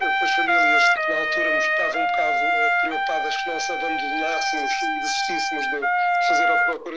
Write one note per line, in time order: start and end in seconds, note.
0.00 0.47 G5
0.47 0.95 F5
0.96 1.93 D#5
1.93 2.90 F5
2.90 5.81 G5
5.81 6.73 F5